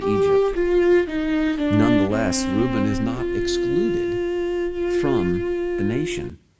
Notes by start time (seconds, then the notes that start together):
0.00 G4
0.54 F4
1.07 D#4
1.57 D4
2.10 C4
3.18 F4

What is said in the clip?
Egypt. Nonetheless, Reuben is not excluded from the nation.